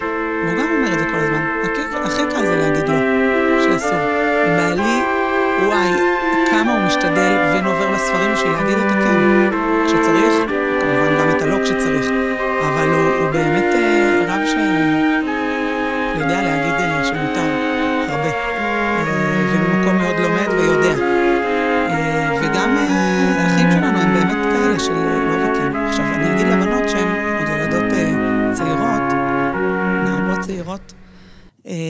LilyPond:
<<
  \new Staff \with { instrumentName = "trumpet" } { \time 4/4 \tempo 4 = 63 c''2 d''4 e''4 | f''4 g''4 a''4 g''8 f''8 | e''4 d''4 c''4 d''4 | dis''2 f''4 g''4 |
gis''4 f''4 fis''4 f''4 | dis''2 f''4. fis''8 | gis''4 fis''4 cis''4 e''4 | dis''2 cis''4 ais'4 | }
  \new Staff \with { instrumentName = "trumpet" } { \time 4/4 a'2~ a'8 g'4. | d''4 c''2 d''4 | c''4 b'4 a'4 g'4~ | g'4 c''4 ais'2 |
gis'2. cis''4~ | cis''4 c''8 ais'8 gis'4 ais'4 | b'4 a'8 gis'8 fis'4 gis'4~ | gis'4. fis'8 f'4 fis'4 | }
  \new Staff \with { instrumentName = "viola" } { \time 4/4 e'2 d'4 c'8 e'8 | a'4 g'4 f'8 e'8 d'4 | g'4. f'8 e'4 d'4 | c'4 g'4 f'4 dis'4~ |
dis'4 cis'4 dis'4 ais'4~ | ais'4 gis'8 fis'8 f'8 dis'8 cis'4~ | cis'1~ | cis'4 c'4 cis'2 | }
  \new Staff \with { instrumentName = "cello" } { \time 4/4 a2 b4 c'4 | d'4 e'4 f'4 b4 | c'4 g4 a4 b4 | c'2 d'4 dis'4 |
c'4 cis'4 c'4 ais8 gis8 | fis4 gis4 cis'8 c'8 ais8 gis8 | fis8 f8 fis8 gis8 a4 gis8 fis8 | gis4 gis,4 cis4 fis4 | }
>>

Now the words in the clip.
והוא גם אומר את זה כל הזמן. הכי, הכי קל זה להגיד לא, שאסור. ובעלי, וואי, כמה הוא משתדל ונובר בספרים בשביל להגיד את הכן. כשצריך, וכמובן גם את הלא כשצריך. אבל הוא, הוא באמת אה, רב שיודע להגיד אה, שמותר הרבה. אה, וממקום מאוד לומד ויודע. אה, וגם אה, החיים שלנו הם באמת כאלה של אה, לא וכן. עכשיו, אני אגיד לבנות שהן עוד ילדות צעירות, נערות צעירות,